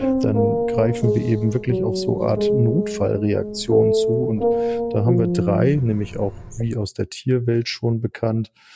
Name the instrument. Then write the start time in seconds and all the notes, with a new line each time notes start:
tuba
0.00 C4
0.34 A#3
1.01 G#3
1.69 F#3
2.35 G#3
3.69 A3
4.40 A#3
5.04 F3